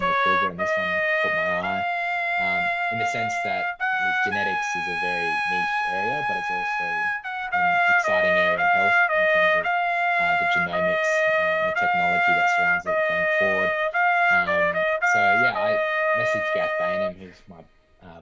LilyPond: \new Staff \with { instrumentName = "trumpet" } { \time 4/4 \tempo 4 = 112 cis''4 dis''2 f''4~ | f''2. fis''4 | gis''1~ | gis''4. fis''8 f''4 dis''4 |
f''4 dis''4 f''2 | dis''2 f''2 | dis''2 f''4 d''8 dis''8 | f''4 dis''2. | }